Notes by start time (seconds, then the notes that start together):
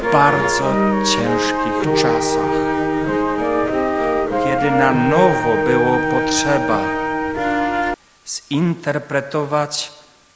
0.00 A#3 F4 A#4 C#5
0.34 G#3
0.61 G3 D#4 D#5
0.91 C#5
1.20 G#3 G#4 C5
1.83 D#3 G4 A#4
3.06 G#3 G#4 C5
3.37 A#3 D5
3.66 C4 G4 D#5
3.96 A#3
4.29 G#3 C5 F5
4.59 A#3 D4 A#4
4.89 D#3 D#4 G5
6.73 D#4
7.34 D4 F4 F5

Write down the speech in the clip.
bardzo ciężkich czasach, kiedy na nowo było potrzeba zinterpretować